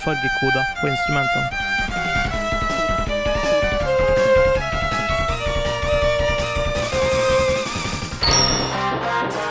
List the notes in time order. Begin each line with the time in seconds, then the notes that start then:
0.00 G5
0.75 F5
1.50 G5
1.91 F5
2.30 E5
3.08 D5
3.85 C5
4.60 E5
5.39 D5
6.90 C5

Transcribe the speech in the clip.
fargekoder på instrumentene.